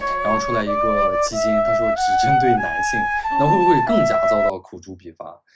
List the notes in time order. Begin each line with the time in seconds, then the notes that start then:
0.00 C#5
0.65 D5
1.31 E5
1.95 F#5
2.57 G#5
3.22 A5
3.87 E5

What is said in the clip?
然后出来一个基金，他说只针对男性，那嗯会不会更加遭到口诛笔伐？